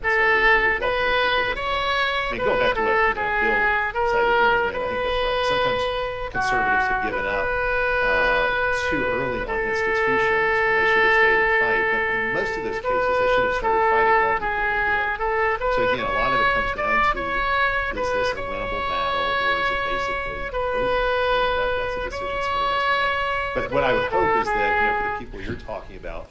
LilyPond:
\new Staff \with { instrumentName = "oboe" } { \time 4/4 \tempo 4 = 76 a'4 b'4 cis''4 b'8 a'8 | gis'4 ais'4 b'2 | fis'4 b'2. | a'1~ |
a'16 b'4 a'4 gis'4 a'8 b'16~ | b'16 cis''4 d''8 cis''4 b'8 cis''8.~ | cis''2 b'2 | cis''2 b'8 a'8 gis'4 | }